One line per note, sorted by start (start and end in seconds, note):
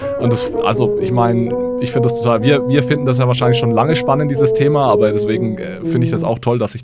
0.00 0.22 C#4
0.24 0.48 B3
0.53 0.73 A#3
0.73 0.97 G#3
0.99 1.46 F#3
1.46 1.92 B3
1.92 2.40 A#3
2.40 3.36 B3
3.40 3.86 A#3
3.86 4.34 B3
4.34 4.83 A3
4.86 5.33 G#3
5.33 5.81 F#3
5.81 6.29 E3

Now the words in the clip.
Und das, also ich meine, ich finde das total, wir, wir finden das ja wahrscheinlich schon lange spannend, dieses Thema, aber deswegen äh, finde ich das auch toll, dass sich